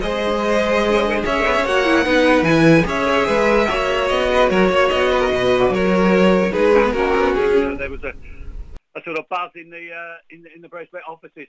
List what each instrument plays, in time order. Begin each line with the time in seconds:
0.00 cello G#3, viola G#4, violin C5 D#5
1.24 cello C#4, violin C#5 E5
1.45 cello B3
1.55 cello C#4
1.65 cello A#3, viola F#4, violin F#5
1.85 viola E4
2.04 cello B3, viola D#4, violin B4
2.42 cello E3, viola E4, violin G#5
2.83 cello C#4, viola G#4, violin C#5 E5
3.26 cello G#3, violin B4
3.68 cello A#3, viola F#4, violin C#5
4.08 cello B3, violin D#5
4.33 violin B4
4.50 cello F#3, violin A#4 C#5
4.69 cello A#3, violin C#5
4.89 cello B3, violin D#5
5.11 violin B4
5.19 violin A#4
5.32 cello B2, violin B4
5.69 cello F#3, violin A#4 C#5
6.51 cello G#3, viola D#4, violin G#4 B4
6.73 viola C#4
6.84 viola B3
6.92 cello A#3, viola C#4, violin F#4 A#4
7.16 cello B3
7.35 cello C#4, violin G#4